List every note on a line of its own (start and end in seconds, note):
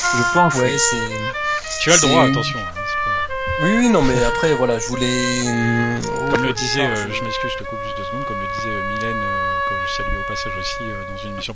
0.01 0.55 F4
0.55 1.09 A#4
1.09 1.33 C5
1.33 1.60 D5
1.63 2.72 D#5
2.75 3.28 D5
3.28 3.82 C5
3.82 4.91 A#4
4.92 5.44 C5
5.44 5.99 G#4
6.02 6.55 A#4
6.55 7.09 G#4
7.09 7.62 C5
7.62 11.44 C#5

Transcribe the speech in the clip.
Je, pense. Ouais, c'est. Tu as le droit, attention. Hein, oui, oui, non, mais après, voilà, je voulais. Hum, comme le disait, euh, je, m'excuse, je te coupe juste deux secondes. Comme le disait euh, Mylène, euh, que je salue au passage aussi dans une émission